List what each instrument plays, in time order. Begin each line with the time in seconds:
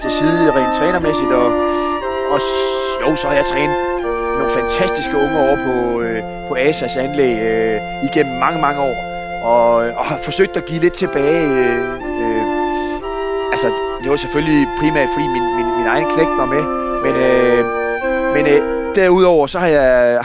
0.00 bassoon D4, viola F4, flute D#5, violin A5
0.52 bassoon C4, viola D#4
1.00 bassoon D4, viola F4, flute D5, violin A#5
2.00 bassoon E4, viola G4, flute C5
3.00 viola F4, bassoon F4, violin A5
3.99 bassoon A#3, flute D5, violin G5
4.97 bassoon C4, viola E4, flute C5
5.99 bassoon F3, viola A4, violin F5
9.99 bassoon F4
10.97 bassoon E4, viola G4, violin G5
12.00 bassoon D4, viola F4, violin A5
13.00 bassoon E4, viola G4, violin A#5
14.00 viola F4, bassoon F4, violin A5
15.51 bassoon E4
15.99 bassoon D4, flute D5
16.51 bassoon C4
17.00 bassoon A#3, violin G5
18.00 bassoon C4, viola E4, flute C5
18.51 flute A#4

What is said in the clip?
til side rent trænermæssigt. Og, og jo, så har jeg trænet nogle fantastiske unge år på, øh, på ASAs anlæg øh, igennem mange, mange år. Og, og har forsøgt at give lidt tilbage. Øh, øh, altså, det var selvfølgelig primært, fordi min, min, min egen knægt var med. Men, ja. øh, men øh, Derudover så har jeg